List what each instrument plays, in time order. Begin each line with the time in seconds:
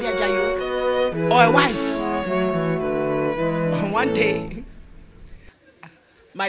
0.00 cello A#3, clarinet F#4, horn C#5, violin F#5
0.59 cello B3, horn B4, violin D#5
1.11 cello E3, clarinet E4, horn G#4, violin B4
1.40 clarinet D4, horn F#4
1.69 cello A3, clarinet C#4, horn E4, violin C#5
1.95 cello G#3, clarinet B3
2.25 cello F#3, clarinet A3, horn F#4
2.53 cello E3
2.79 cello D3, violin B4
3.35 cello E3, clarinet G#3, horn E4
3.65 horn D4
3.91 cello A2, clarinet E3, horn C#4, violin A4